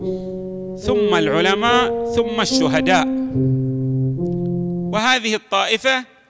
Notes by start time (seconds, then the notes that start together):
0.00 F#3
0.83 G#3
1.67 A#3
2.49 C4
3.33 C3
4.17 F3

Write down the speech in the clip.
ثم العلماء ثم الشهداء. وهذه الطائفة